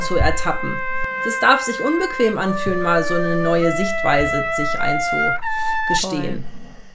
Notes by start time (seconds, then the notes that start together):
0.00 C5
2.41 D5
3.60 E5
4.77 F5
5.41 A5